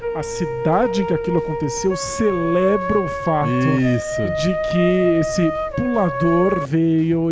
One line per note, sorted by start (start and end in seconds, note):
0.00 1.89 A#4
1.89 3.79 C#5
3.81 5.71 D#5
5.71 6.65 C#5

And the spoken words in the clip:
A cidade em que aquilo aconteceu celebra o fato Isso. de que esse pulador veio